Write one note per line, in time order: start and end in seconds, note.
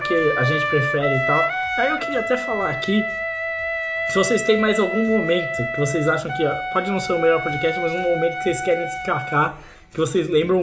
0.00 1.00 D5
1.01 1.49 E5
1.49 1.99 F#5
1.99 6.24 E5
6.28 9.53 F#5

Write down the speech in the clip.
que a gente prefere e tal. Aí eu queria até falar aqui se vocês têm mais algum momento que vocês acham que pode não ser o melhor podcast, mas um momento que vocês querem destacar, que vocês lembram